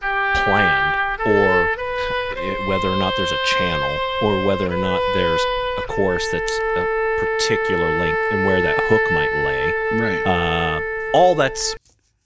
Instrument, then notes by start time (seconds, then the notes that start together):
oboe
0.01 G4
1.18 A4
1.77 B4
2.35 C5
4.69 B4
5.88 A4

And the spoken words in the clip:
planned or it, whether or not there's a channel or whether or not there's a chorus that's a particular length and where that hook might lay right. uh, all that's